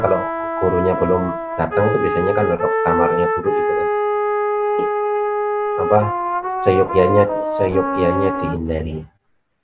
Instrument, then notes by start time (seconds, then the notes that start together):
trombone
0.00 E4
1.70 G#4
2.58 A4
3.43 G#4
6.00 F4
6.43 F#4
6.88 F4
7.27 D#4
7.73 C#4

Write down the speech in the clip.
kalau gurunya belum datang tuh biasanya kan duduk kamarnya guru itu kan apa seyogyanya seyogyanya dihindari